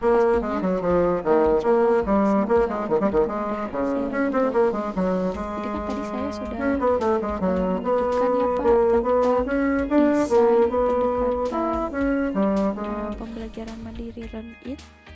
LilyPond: \new Staff \with { instrumentName = "bassoon" } { \time 4/4 \tempo 4 = 146 ais4 gis8 fis8 f4 dis4 | ais4 g4 ais8 gis8 dis16 g16 dis8 | gis4 cis4 cis'8 c'8 ais8 gis8 | fis4 gis2. |
cis'8 b8 a8 gis8 fis4 b4~ | b4 ais4 b4 cis'4 | d'4 ais4 b2 | e'4 cis'4 g4 gis4 | }